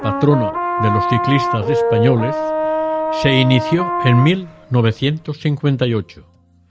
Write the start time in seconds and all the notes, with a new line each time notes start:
0.00 C#4
0.30 D#4
0.54 F4
1.62 A#3
2.19 D#4
3.77 F4